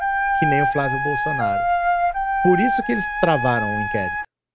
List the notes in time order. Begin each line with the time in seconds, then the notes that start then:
0.00 G5
0.70 G#5
1.40 F5
2.13 G5
2.81 G#5